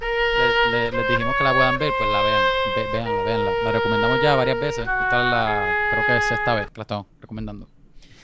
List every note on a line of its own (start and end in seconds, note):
0.01 0.92 A#4
0.92 1.19 C5
1.19 1.79 C#5
1.79 3.00 C5
3.04 4.85 A#4
4.85 5.45 F#4
5.45 6.66 G#4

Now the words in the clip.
le- le- les dijimos que la puedan ver, pues la vean. Ve, veanla, veanla. La recomendamos ya varias veces. Esta es la, creo que es esta vez que la estamos recomendando.